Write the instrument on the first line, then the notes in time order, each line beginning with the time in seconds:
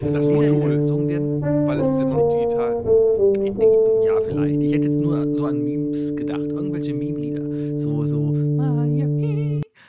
tuba
0.01 D3
1.41 D4
1.78 C4
2.13 A#3
2.85 A3
3.17 G3
3.57 A3
4.31 D3